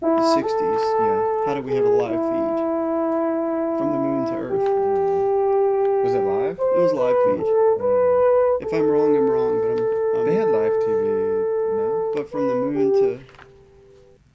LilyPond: \new Staff \with { instrumentName = "horn" } { \time 4/4 \tempo 4 = 146 e'4 a'2. | gis'4 e'2.~ | e'2. g'4~ | g'1 |
c''4 b'4 a'4 b'4~ | b'4 a'2.~ | a'1~ | a'2 b'4 g'4 | }